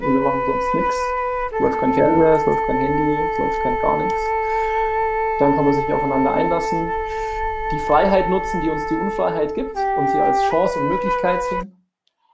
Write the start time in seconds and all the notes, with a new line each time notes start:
0.00 B4
1.51 A4
9.75 G4
10.49 B4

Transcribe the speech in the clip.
und wir machen sonst nichts. Es läuft kein Fernseher, es läuft kein Handy, es läuft kein gar nichts. Dann kann man sich aufeinander einlassen die Freiheit nutzen, die uns die Unfreiheit gibt und sie als Chance und Möglichkeit sehen.